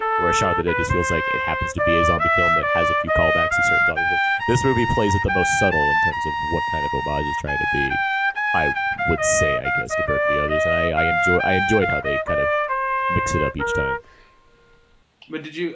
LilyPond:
\new Staff \with { instrumentName = "trumpet" } { \time 4/4 \tempo 4 = 137 a'4. b'8 c''2 | d''4 e''4 d''4 dis''4 | f''4 g''4 ais''2 | g''4 a''4 ais''2~ |
ais''4 gis''4 g''4 gis''4 | g''8 f''8 dis''4 f''8 dis''8 d''4 | dis''4 f''4 g''4 f''8 dis''8 | d''4 c''2 ais'4 | }